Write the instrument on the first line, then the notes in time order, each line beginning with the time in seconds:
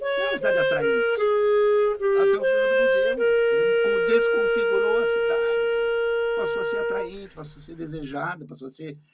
clarinet
0.00 C#5
0.41 C5
0.79 A#4
1.17 G#4
1.99 G4
2.38 C5
3.17 A#4